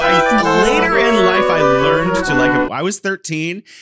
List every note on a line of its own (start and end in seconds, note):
0.00 0.44 E4
0.00 0.42 B4
0.00 0.23 E5
0.00 0.43 G5
0.24 0.44 D5
0.42 0.90 A3
0.42 0.87 A4
0.42 0.65 C5
0.42 0.87 F#5
0.65 0.88 B4
0.90 1.33 A#3
0.90 1.12 G4
0.90 1.57 C#5
0.90 1.37 E5
1.12 1.55 F#4
1.33 1.78 B3
1.33 1.79 D5
1.55 2.00 G4
1.55 2.02 B4
1.79 2.02 E3
1.79 2.24 C#5
2.01 2.25 F#3
2.01 2.12 F#4
2.01 2.21 A#4
2.12 2.24 E4
2.21 2.68 B2
2.21 2.68 D4
2.21 2.65 F#4
2.21 2.68 B4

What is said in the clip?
I later in life I learned to like it. I was 13,